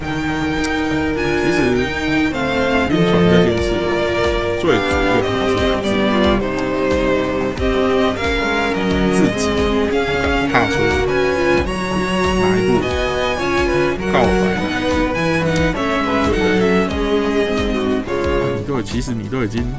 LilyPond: <<
  \new Staff \with { instrumentName = "violin" } { \time 4/4 \tempo 4 = 103 g''2 gis''4 g''4 | f''4 dis''4 d''2 | f''4 dis''4 d''4 c''4~ | c''4 dis''4 f''4 dis''4~ |
dis''4 f''4 fis''4 gis''4 | ais''2 gis''2 | fis''2 gis''8 fis''8 e''4 | fis''8 e''8 dis''2 cis''4 | }
  \new Staff \with { instrumentName = "violin" } { \time 4/4 ais'1 | c''4 a'4 ais'2 | g'2~ g'8 f'8 dis'4~ | dis'4 g'4 ais'2 |
gis'2 ais'4 b'4 | cis''4. ais'8 dis''4 cis''8 b'8 | ais'4 b'2 cis''8 b'8 | a'4 gis'4. fis'8 f'4 | }
  \new Staff \with { instrumentName = "viola" } { \time 4/4 dis'2 f'4 dis'4 | c'4 f'2. | d'4 c'4 b4 g4~ | g4 c'4 cis'2 |
c'4 cis'4. fis'4 f'8 | fis'2. f'4 | fis'4 dis'4 e'8 dis'8 cis'4 | dis'8 cis'4. c'4 gis4 | }
  \new Staff \with { instrumentName = "cello" } { \time 4/4 dis4 dis'4 d'4 dis'4 | a4 f4 ais2 | b4 c'4 g4 c4~ | c4 c'4 ais8 gis8 fis4 |
gis4 cis'4 ais4 cis'4 | fis2 b4 cis'4 | fis4 b4 e4 a8 gis8 | fis4 gis4 gis,4 cis4 | }
>>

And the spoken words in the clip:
其实晕船这件事哦，最主要还是来自于自己不敢踏出某一步，哪一步？告白哪一步？对不对？啊你都其实你都已经